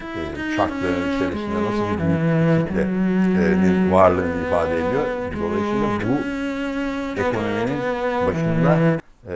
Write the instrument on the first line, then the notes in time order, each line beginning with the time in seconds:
cello
0.00 E4
0.35 D#4
0.68 C#4
1.32 G#3
1.98 E3
2.69 F#3
3.98 B3
5.33 G#3
6.02 C#4
7.17 B3
7.34 A#3
7.67 B3
8.32 E3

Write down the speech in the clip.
e, içerisinde nasıl bir büyük bir kitlenin varlığını ifade ediyor. Dolayısıyla bu ekonominin başında